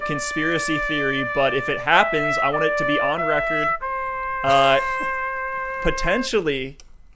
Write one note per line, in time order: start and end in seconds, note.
0.00 1.87 D5
1.91 2.52 E5
2.52 3.15 D5
3.16 3.80 E5
3.81 6.32 C5